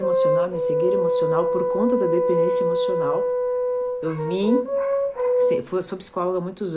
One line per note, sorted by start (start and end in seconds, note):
0.00 0.49 C5
0.51 4.15 B4
4.15 4.40 A#4
4.42 4.65 B4
4.65 5.14 C#5
5.16 5.65 B4